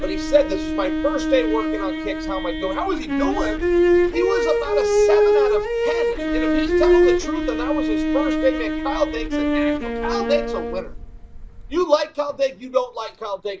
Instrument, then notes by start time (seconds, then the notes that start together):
viola
0.00 D#4
3.07 C#4
3.32 D#4
3.60 F4
4.13 A#4
4.64 G#4
5.64 A#4
6.17 D#4
6.68 F4
7.23 D#4
9.30 D4
9.80 A#3